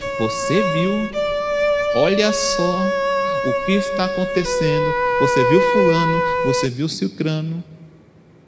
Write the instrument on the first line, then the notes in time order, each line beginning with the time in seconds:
violin
0.01 C#5
1.13 D5
2.24 C#5
4.44 B4